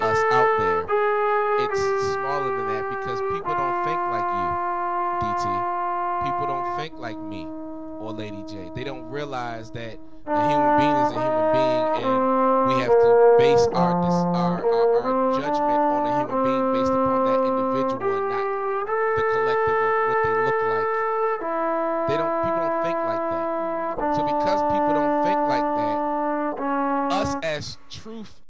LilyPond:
\new Staff \with { instrumentName = "trombone" } { \time 4/4 \tempo 4 = 70 a'4 gis'4 g'2 | f'1 | dis'1 | d'4 dis'4 c'4 ais4 |
f4 ais8 c'8 d'4 c'4~ | c'4 g'4 a'2~ | a'4 e'2. | d'2. cis'4 | }